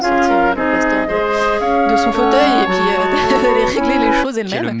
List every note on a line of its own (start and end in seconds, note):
0.00 0.54 C#4
0.00 0.53 F4
0.00 0.28 G#4
0.00 0.54 F5
0.28 0.55 A#4
0.54 1.07 C4
0.54 1.07 D#4
0.54 1.08 G#4
0.54 1.59 D#5
1.07 1.60 G#3
1.07 2.13 G#4
1.07 1.60 C5
1.59 2.12 C#4
1.59 3.99 C#5
1.59 2.12 F5
2.12 2.39 A3
2.12 2.66 C#4
2.12 2.64 F#5
2.40 2.66 G#3
2.64 2.92 F#3
2.64 3.73 F#4
2.64 3.71 A5
2.95 3.21 G#3
3.21 3.45 A3
3.45 3.71 B3
3.73 4.24 C#4
3.73 4.24 E4
3.73 4.24 G#5
4.01 4.24 B4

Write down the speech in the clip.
sortir ouais, le blaster de, de son fauteuil et puis euh, d'aller régler les choses qui est le elle-même.